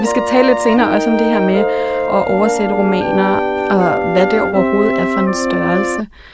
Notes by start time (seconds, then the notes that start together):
0.00 A#3 F4 D5 A#5
0.76 D#4 A#4 G5
1.51 A3 C5 F5
2.25 A#3 D4 A#4
2.66 G#4
3.00 B3 G4 G5
3.79 F5
4.52 C4 E5
5.26 F4 D5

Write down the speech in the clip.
Vi skal tale lidt senere også om det her med at oversætte romaner, og hvad det overhovedet er for en størrelse.